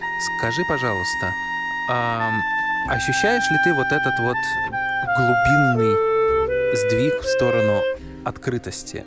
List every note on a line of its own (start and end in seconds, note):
0.00 2.17 A#5
2.18 2.88 A5
2.88 4.32 G5
4.32 4.68 A5
4.71 5.05 G5
5.05 5.75 F5
5.75 6.47 A4
6.47 7.20 B4
7.23 7.96 C5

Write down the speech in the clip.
скажи, пожалуйста, ощущаешь ли ты вот этот вот глубинный сдвиг в сторону открытости.